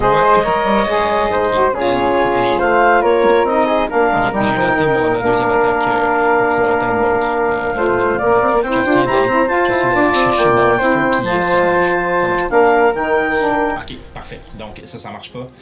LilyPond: <<
  \new Staff \with { instrumentName = "clarinet" } { \time 4/4 \tempo 4 = 139 dis''1 | cis''2 f''4 cis''4 | dis''4 f''4 g''2 | f''1~ |
f''1 | g''4 ais''4 a''2 | g''2 a''2~ | a''4 f''4 g''2 | }
  \new Staff \with { instrumentName = "flute" } { \time 4/4 c''4 cis''2 c''4 | gis'2 c''4 ais'4~ | ais'8 gis'8 ais'2.~ | ais'1~ |
ais'2 c''4 d''4 | c''2. d''4~ | d''4 c''2.~ | c''4 ais'2. | }
  \new Staff \with { instrumentName = "saxophone" } { \time 4/4 gis'4 ais'4 gis'4. fis'8 | f'1 | dis'4 d'4 dis'2 | d'1~ |
d'2 f'4 ais'4 | e'8 f'8 g'8 e'8 f'2~ | f'4 e'4 f'2~ | f'4 d'4 dis'4 d'4 | }
  \new Staff \with { instrumentName = "bassoon" } { \time 4/4 gis4. g8 gis4 gis,4 | cis2 a4 ais4 | c'4 ais8 gis8 g8 f8 dis4 | ais1~ |
ais2 a4 ais8 c'16 ais16 | c'8 d'8 e'8 c'8 f'8 e'8 d'8 c'8 | ais4 c'4 f2~ | f4 ais4 dis2 | }
>>